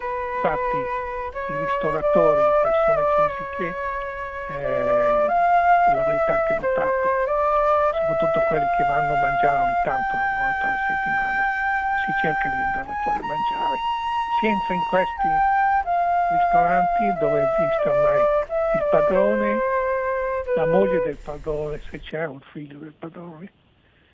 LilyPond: \new Staff \with { instrumentName = "flute" } { \time 4/4 \tempo 4 = 91 b'2 cis''4 d''4 | e''8 d''8 cis''2 d''4 | f''4 e''4 c''4 d''4 | e''4 f''2 g''4~ |
g''2.~ g''8 gis''8 | ais''2. g''4 | f''2 e''4 d''4 | e''8 d''8 c''2 b'4 | }